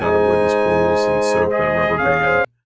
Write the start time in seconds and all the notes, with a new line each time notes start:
0.00 G#3 D#4 C5 G#5
1.50 G#4 D#5
1.97 C#4 C#5 F5
2.23 C5